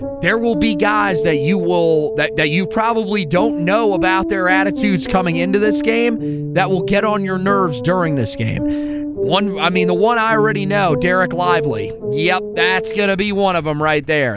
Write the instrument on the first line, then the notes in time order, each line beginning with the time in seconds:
tuba
0.00 C#4
0.51 D4
1.08 A3
3.35 D4
3.91 E4
4.47 D4
4.75 C4
5.05 B3
5.32 C4
5.63 D4
6.18 D3
6.74 G3
7.47 B3
8.01 C#4
8.57 D4
9.15 G3
9.72 A3
10.28 D3
10.88 B3
11.43 A3
12.00 G#3
12.53 A3